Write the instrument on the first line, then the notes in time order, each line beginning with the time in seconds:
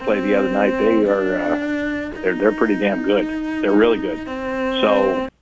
cello
0.00 C4
1.06 D4
2.15 D#4
4.26 C4